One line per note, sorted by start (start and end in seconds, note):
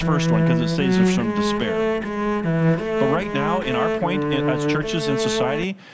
0.00 0.78 E3
0.78 1.18 F#3
1.22 1.61 G#3
1.61 2.02 A3
2.04 2.44 G#3
2.44 2.78 E3
2.78 3.18 A3
3.21 3.62 G#3
3.62 4.01 A3
4.01 4.82 D3
4.82 5.62 A3